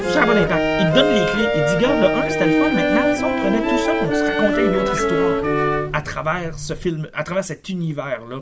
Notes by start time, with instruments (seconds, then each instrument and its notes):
0.00 tuba F3, cello G#4, horn C5, oboe F5
0.25 horn D5
0.45 tuba D#3, cello A#4, horn D#5, oboe G5
0.91 tuba G#3, cello C5, oboe F5
1.37 tuba A#3, cello A#4, horn D5
1.82 tuba D#3, horn D#5, oboe G5
2.26 cello D#4, tuba D#4, horn A#4
2.70 tuba B3, cello D4, horn D5
3.17 tuba C4, cello E4, horn C5
3.41 horn A#4
3.62 tuba C#4, horn A4, oboe A5
3.84 oboe G5
4.06 cello D4, tuba D4, oboe F#5
4.52 tuba G3, horn B4, oboe E5
4.76 cello C#4
4.86 cello B3
4.97 tuba A3, cello C#4, horn A4
5.41 tuba D3, cello F#4, oboe D5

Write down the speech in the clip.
Ça n'a pas d'impact. Il te donne les clés. Il dit, garde le 1, c'était le fun. Maintenant, si on prenait tout ça et on se racontait une autre histoire à travers ce film, à travers cet univers-là.